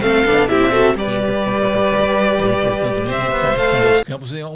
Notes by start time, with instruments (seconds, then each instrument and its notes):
0.00 cello A3, viola C4, violin A4 F5
0.25 cello B3, viola D4
0.48 cello C4, viola E4, violin G4 E5
0.71 viola F#4, violin A4
0.95 cello G3, viola G4, violin B4 D5
3.06 cello C4, violin C5 E5
3.31 cello B3
3.55 cello A3, viola A4, violin F5